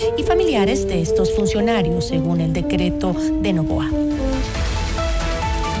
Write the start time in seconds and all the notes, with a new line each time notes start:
0.00 A#3
0.24 A3
0.54 G3
1.05 A3
1.57 A#3
2.09 C4
2.61 D4
3.13 D#4
3.91 D4
4.17 C4